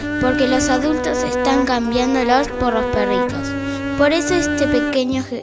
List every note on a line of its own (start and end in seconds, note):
0.00 0.82 D4
0.85 1.66 B3
1.66 2.48 A#3
2.48 3.30 B3
3.30 4.12 C#4
4.13 4.95 D4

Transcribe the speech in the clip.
porque los adultos están cambiándolos por los perritos. Por eso este pequeño